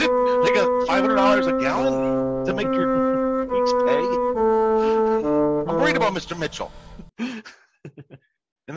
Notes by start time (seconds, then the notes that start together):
0.00 B3
0.87 C4
1.73 C3
2.60 C4
3.47 B3
4.34 A3
5.21 D3
5.64 E3